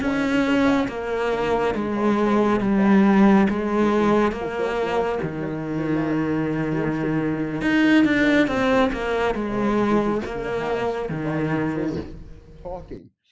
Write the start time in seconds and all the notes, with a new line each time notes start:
0.00 C#4
0.88 A#3
1.74 G#3
2.60 G3
3.49 G#3
4.31 A#3
5.22 D#3
7.61 D#4
8.04 D4
8.47 C4
8.92 A#3
9.34 G#3
10.25 A#3
11.09 D#3